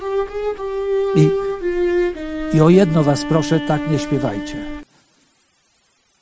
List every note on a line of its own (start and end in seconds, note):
0.00 0.27 G4
0.28 0.55 G#4
0.57 1.60 G4
1.60 2.14 F4
2.14 2.68 D#4
2.70 4.83 D4